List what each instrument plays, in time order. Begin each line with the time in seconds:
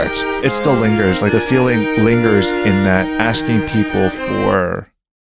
0.00 cello D#4, viola G4, violin A#4 G5
0.43 cello G#3, viola G#4, violin C5 F5
0.64 viola G4
0.84 cello A#3, viola F4, violin A#4
1.04 cello C4, viola D#4
1.24 cello D4, viola F4, violin G#5
1.46 cello A#3, viola D4
1.65 cello D#4, viola D#4, violin G5
2.08 cello D4, viola F4, violin F5
2.89 cello D#4, violin G5
2.96 viola D#4
3.33 cello D#3
3.74 cello D#4
3.92 cello D4
4.14 cello C4, violin C5